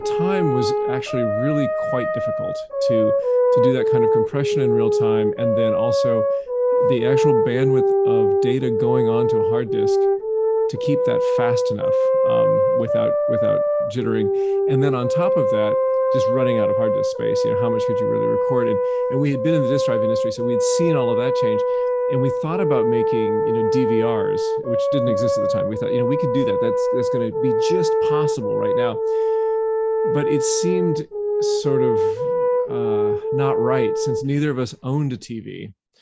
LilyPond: \new Staff \with { instrumentName = "horn" } { \time 4/4 \tempo 4 = 56 gis'4 dis''4. cis''8 b'8 a'8 | gis'4 cis''4 b'8 a'8 g'4 | a'4 g'8 a'8 b'4 c''4 | d''4 g'4 c''2 |
b'2 c''4 b'4~ | b'4 a'2 cis''4 | b'4. a'4 b'8 a'4~ | a'4 gis'8 a'8 b'8 gis'8 a'4 | }